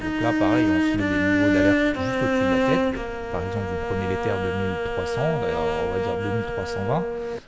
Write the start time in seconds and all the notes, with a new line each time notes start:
0.00 D#4
0.99 D4
1.95 C4
2.95 A#3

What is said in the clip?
Donc là, pareil, on se met des niveaux d'alerte juste au-dessus de la tête. Par exemple, vous prenez l'Ether 2300, on va dire 2320.